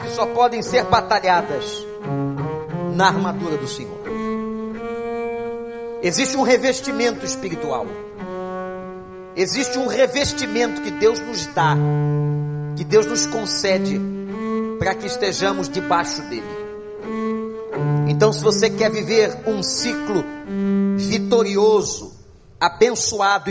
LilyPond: \new Staff \with { instrumentName = "double bass" } { \time 4/4 \tempo 4 = 88 ais4 fis4 gis4 cis8 dis8 | f8 g8 gis4 a4 ais4~ | ais4 c'4 cis'8 c'8 ais8 gis8 | fis2 b4 d'4~ |
d'4 d2 d'4 | g4 a4 b8 cis'8 d'4 | gis4 a4 d4 g8 a8 | b8 c'8 d'4 g2 | }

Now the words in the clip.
que só podem ser batalhadas na armadura do Senhor. Existe um revestimento espiritual. Existe um revestimento que Deus nos dá, que Deus nos concede para que estejamos debaixo dele. Então, se você quer viver um ciclo vitorioso, abençoado